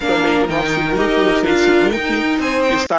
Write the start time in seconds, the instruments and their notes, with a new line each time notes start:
0.00 cello A#3, viola D4, violin A#4 F5
0.48 cello D#3, viola D#4, violin G5
0.96 cello D#4, viola G4, violin D#5
1.44 cello D4, viola F4, violin F5
1.91 viola D#4, cello D#4, violin G5
2.38 cello C4, violin C5 G#5
2.62 violin G5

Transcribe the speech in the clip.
também do nosso grupo no Facebook, está